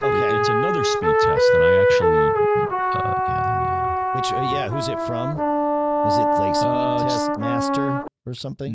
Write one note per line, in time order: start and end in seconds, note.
0.01 1.02 G#4
1.02 1.36 A4
1.36 2.01 B4
2.01 2.34 A4
2.34 2.68 G#4
2.70 4.69 F#4
4.69 5.36 E4
5.36 7.38 D4
7.38 8.06 C#4